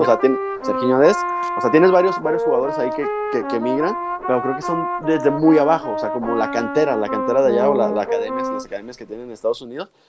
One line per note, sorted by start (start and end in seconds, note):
0.00 0.19 F4
0.19 0.59 G4
0.60 1.00 C4
1.02 2.22 F4
2.22 2.63 A#3
2.63 3.01 D#4
3.01 3.41 G#4
3.41 3.60 C#4
3.60 3.79 D#4
3.79 4.20 F4
4.22 4.62 F#4
4.62 5.02 F4
5.02 5.42 D#4
5.43 5.80 C#4
5.80 6.21 D#4
6.25 7.05 C#4
7.05 7.43 C4
7.43 8.04 G#3
8.06 8.25 A#3
8.25 8.66 C4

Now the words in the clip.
O Serginho. sea, tiene Serginho Des. O sea, tienes varios, varios jugadores ahí que, que, que migran, pero creo que son desde muy abajo, o sea, como la cantera, la cantera de allá o la, la academia, las academias que tienen en Estados Unidos.